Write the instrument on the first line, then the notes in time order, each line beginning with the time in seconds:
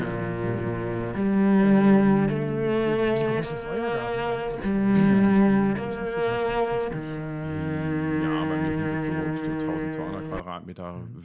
cello
0.00 A#2
1.14 G3
2.28 A3
3.42 A#3
4.64 G3
5.76 A#3
6.91 D#3